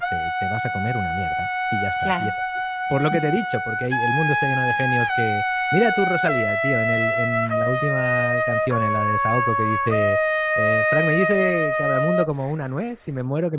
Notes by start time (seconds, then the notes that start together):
0.00 F#5
3.90 G#5
5.09 F#5
6.28 E5
7.49 D#5
8.70 C#5
9.89 D#5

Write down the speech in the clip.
Te, te vas a comer una mierda y ya está. Claro. Y es así. Por lo que te he dicho, porque hay, el mundo está lleno de genios que. Mira tú, Rosalía, tío, en, el, en la última canción, en la de Saoko, que dice eh, Frank me dice que habrá el mundo como una nuez, si me muero que